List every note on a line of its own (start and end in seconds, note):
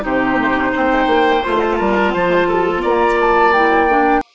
0.00 0.74 C3
0.00 1.40 D#4
0.00 0.72 G4
0.00 0.74 C5
0.72 1.06 C4
0.72 1.76 C5
0.72 1.43 G5
1.06 1.41 A#3
1.43 1.80 A3
1.43 3.53 F4
1.43 1.60 C6
1.60 2.82 A5
1.77 2.14 G3
1.77 2.12 A#4
2.13 2.83 F3
2.13 2.47 C5
2.47 2.81 A4
2.81 4.21 A#3
2.81 4.21 D5
2.81 3.18 A#5
3.20 3.53 A5
3.53 3.88 E4
3.53 4.21 G5
3.88 4.21 D4